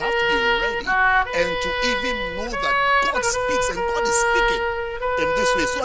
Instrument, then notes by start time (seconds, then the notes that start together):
oboe
0.00 A#4
0.86 F#4
1.25 B4
2.52 C#5
3.14 B4
3.22 A#4
3.32 B4
3.75 A#4
5.00 B4